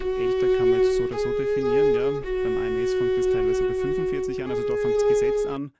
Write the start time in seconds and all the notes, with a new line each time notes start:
0.00 F#4
1.11 G#4
2.23 F#4
4.45 G#4